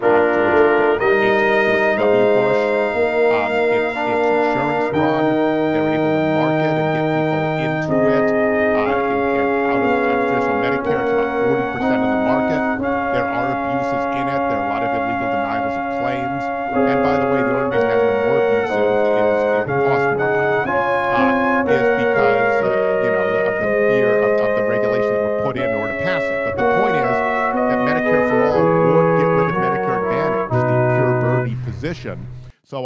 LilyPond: <<
  \new Staff \with { instrumentName = "trumpet" } { \time 4/4 \tempo 4 = 61 ais'4 dis''4 f''2~ | f''4 g''2. | dis''4 f''2 fis''4~ | fis''4 f''2.~ |
f''2 fis''2 | f''8 fis''8 gis''4 fis''8 f''8 dis''4~ | dis''2 e''4 fis''8 e''8 | dis''4 cis''2 b'4 | }
  \new Staff \with { instrumentName = "horn" } { \time 4/4 f'4 ais'4 c''4 ais'4~ | ais'1 | gis'2. ais'4 | gis'1~ |
gis'4 cis''2 c''4 | gis'4 cis''2. | c''2 cis''2~ | cis''8 b'4. ais'4 fis'4 | }
  \new Staff \with { instrumentName = "trombone" } { \time 4/4 d'4 dis'2. | d'4 dis'2.~ | dis'4 cis'2. | dis'4 cis'2.~ |
cis'4 gis'4 ais'4 dis'4 | cis'8 dis'8 f'4 ais'2 | gis'2. fis'4~ | fis'8 gis'16 a'16 gis'4 fis'8 e'8 dis'4 | }
  \new Staff \with { instrumentName = "tuba" } { \time 4/4 ais8 a8 g4 gis4 ais4~ | ais4 dis2. | c'4 cis'4 b4 ais4 | c'4 cis'2.~ |
cis'4 c'4 ais4 gis4 | cis4 cis'8 c'8 ais8 gis8 fis4 | gis2 cis'4 ais4 | b4 e4 fis4 b,4 | }
>>